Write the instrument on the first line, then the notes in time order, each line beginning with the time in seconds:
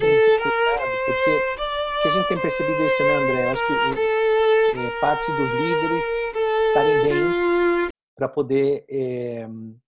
violin
0.00 A4
0.38 A#4
0.78 C5
1.57 D5
2.35 C5
3.53 A#4
3.95 A4
4.75 A#4
6.33 A4
7.10 F4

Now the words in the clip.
tem se cuidado? Porque o que a gente tem percebido isso, né, André? Eu acho que o, é, parte dos líderes estarem bem para poder é,